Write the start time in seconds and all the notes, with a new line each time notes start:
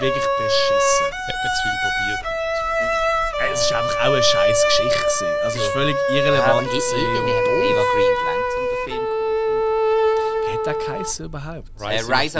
0.00 C#5
1.11 F#5
2.23 E5
3.32 D5
5.56 C#5
6.65 B4
8.89 A4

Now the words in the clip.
wirklich beschissen. hat man zu viel probiert. Äh, Es war einfach auch eine scheiß Geschichte. gewesen. Also es ist völlig aber irrelevant. i- gewesen irgendwie und hat doof. Evergreen gelangt, um den Film cool zu finden. Wie hat der geheißen überhaupt? Äh, Rise